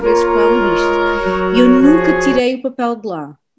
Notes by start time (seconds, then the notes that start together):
0.00 A#3 F4 A#4 C#5
0.59 G#3
1.19 F#3 F#4
1.80 F3 G#4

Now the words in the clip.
vezes com ela nisto. E eu nunca tirei o papel de lá.